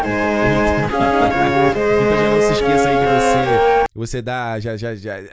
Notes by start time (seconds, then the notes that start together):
0.00 G#3 D#4 C5 G#5
0.88 C#4 G#4 F5
1.10 D#4
1.30 C#3 F4 C#5
1.53 G4
1.72 G#3 G#4 C5 D#5
2.59 C#4 C#5 F5
3.05 C4
3.43 A#3 A#4 G5